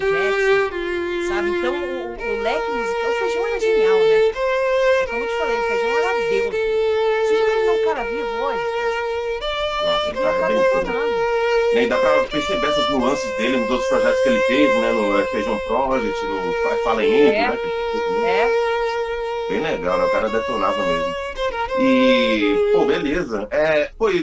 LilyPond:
\new Staff \with { instrumentName = "violin" } { \time 4/4 \tempo 4 = 83 g'4 f'2 ais'4~ | ais'4 a'4 c''4 ais'4~ | ais'4 a'2 ais'4~ | ais'4 d''4 c''4 ais'4~ |
ais'8 c''8 d''4 c''2~ | c''2 ais'4. a'8 | ais'2.~ ais'8 c''8 | cis''4. c''16 ais'16 c''4 gis'4 | }